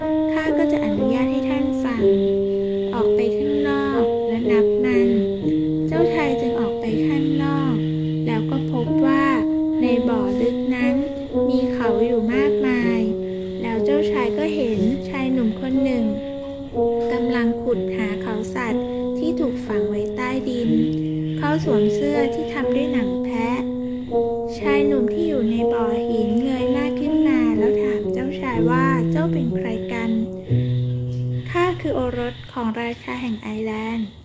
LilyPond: \new Staff \with { instrumentName = "tuba" } { \time 4/4 \tempo 4 = 61 dis'8 d'8 c'4 g4 gis4 | ais8 gis8 g8 dis8 ais4 dis4~ | dis4 dis'4 b4 cis'8 b8 | ais8 gis8 fis4 gis4 fis4 |
cis'4 ais4 fis4 b4 | gis4 dis4 gis8 ais8 b4~ | b8 ais8 gis4 ais4 b8 dis'8 | gis8 fis8 e4 fis4 b,4 | }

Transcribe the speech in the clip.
ข้าก็จะอนุญาตให้ท่านฟังออกไปข้างนอกและนับมันเจ้าชายจึงออกไปข้างนอกแล้วก็พบว่าในบ่อลึกนั้นมีเขาอยู่มากมายแล้วเจ้าชายก็เห็นชายหนุ่มคนหนึ่งกำลังขุดหาเขาสัตว์ที่ถูกฝังไว้ใต้ดินเขาสวมเสื้อที่ทำด้วยหนังแพะชายหนุ่มที่อยู่ในบ่อหินเงยหน้าขึ้นมาแล้วถามเจ้าชายว่าเจ้าเป็นใครกันข้าคือโอรสของราชาแห่งไอร์แลนด์